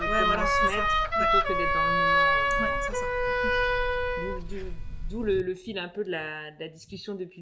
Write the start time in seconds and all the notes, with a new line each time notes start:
0.00 D#5
0.38 C#5
0.71 D#5
1.11 E5
1.44 C#5
2.92 B4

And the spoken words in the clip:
Ouais, comment voilà, se ça. mettre, plutôt que d'être dans le moment. euh, Ouais, c'est ça. D'où le- d'où- d'où le, le fil un peu de la, de la discussion depuis